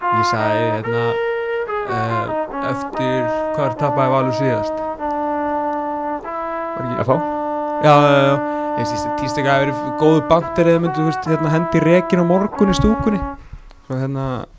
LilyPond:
\new Staff \with { instrumentName = "trombone" } { \time 4/4 \tempo 4 = 144 f'4 dis'4 ais'2 | gis'8 fis'8 f'8 dis'8 cis'4 dis'4~ | dis'4 d'4 dis'2 | d'2. e'4~ |
e'4 d'2.~ | d'1~ | d'4 e'4 fis'4 e'4~ | e'2 cis'2 | }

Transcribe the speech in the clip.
Ég sagði hérna uh, eftir hvað er tapaði valur síðast? Var ekki FH Já, já, já. Ég týst ekki að verið góðu bandir eða myndu, hérna, hendi rekin á morgun í stúkunni. Svo hérna,